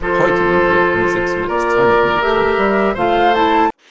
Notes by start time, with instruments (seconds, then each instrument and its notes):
0.00 bassoon F3, clarinet F4, oboe A4, flute C5
1.47 bassoon A#3, oboe A#4, flute D5
2.21 bassoon A3, clarinet G4, flute E5
2.57 bassoon G3
2.94 bassoon A3, clarinet F4, oboe C5, flute F5
3.34 clarinet E4, flute A5